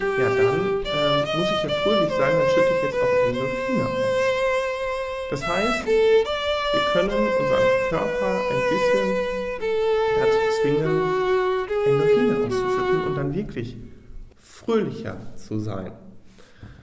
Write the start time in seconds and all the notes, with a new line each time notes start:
0.00 G4
0.84 D5
1.25 D#5
1.68 D5
2.08 C5
2.91 B4
3.32 C5
5.40 E5
5.86 A4
6.25 D5
7.09 C5
7.92 B4
9.60 A4
10.84 F#4
11.68 G#4
12.49 F#4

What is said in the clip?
ja dann ähm, muss ich ja fröhlich sein, dann schütte ich jetzt auch Endorphine aus. Das heißt, wir können unseren Körper ein bisschen dazu zwingen, Endorphine auszuschütten und dann wirklich fröhlicher zu sein.